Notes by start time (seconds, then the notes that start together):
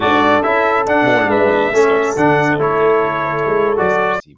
0.00 D4 F#4 A4 D5
0.42 C#4 E4 E5
0.86 D4 F#5
1.26 G#3 B4 E5
1.73 A3 C#4 A4
2.16 D3 D4 F#5
2.58 A3 E4 C#5
3.46 G#3
3.76 F#3 F#4 D5